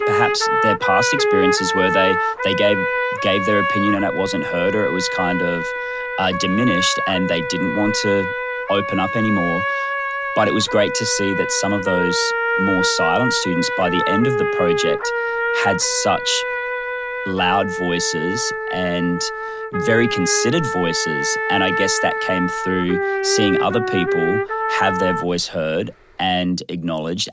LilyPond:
\new Staff \with { instrumentName = "trumpet" } { \time 4/4 \tempo 4 = 76 gis'8 a'8 b'8 gis'8 a'4 b'4 | cis''4 b'2. | cis''4 b'2 cis''4~ | cis''4. b'4. ais'4~ |
ais'4 b'8 a'8 gis'4 ais'4 | b'2 a'2~ | a'4 gis'4 a'2~ | a'4 g'4 fis'8 g'8 a'4 | }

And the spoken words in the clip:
Perhaps their past experiences where they they gave gave their opinion and it wasn't heard or it was kind of uh, diminished and they didn't want to open up anymore. But it was great to see that some of those more silent students by the end of the project had such loud voices and very considered voices. And I guess that came through seeing other people have their voice heard and acknowledged